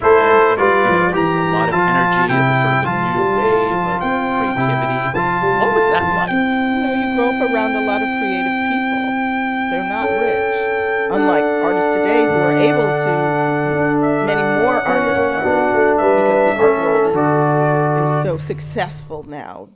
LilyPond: <<
  \new Staff \with { instrumentName = "trumpet" } { \time 4/4 \tempo 4 = 105 c''4 d''4 ais''4 a''4 | g''4 a''2 g''4~ | g''4 a''2 g''4~ | g''1~ |
g''2.~ g''8 fis''8~ | fis''1~ | fis''8 e''8 fis''2. | e''2 d''2 | }
  \new Staff \with { instrumentName = "horn" } { \time 4/4 a'4 b'4 c''2~ | c''1~ | c''1~ | c''1~ |
c''4. a'2~ a'8~ | a'1~ | a'2 cis''4 fis'4 | b'4 a'2. | }
  \new Staff \with { instrumentName = "trombone" } { \time 4/4 e'4 f'4 g'4 f'4 | e'4 f'2. | e'4 f'2 e'4~ | e'1~ |
e'2.~ e'8 d'8~ | d'1~ | d'2 cis'4 d'4~ | d'4 cis'4 fis'2 | }
  \new Staff \with { instrumentName = "tuba" } { \time 4/4 a4 g8 f8 e4 f4 | c4 f8 g8 a8 f8 c'4 | c4 f8 g8 a8 f8 c'4~ | c'1~ |
c'4. cis'2 d'8~ | d'4. d2~ d8 | d'4. cis'8 b8 ais8 b8 a8 | g4 a4 d2 | }
>>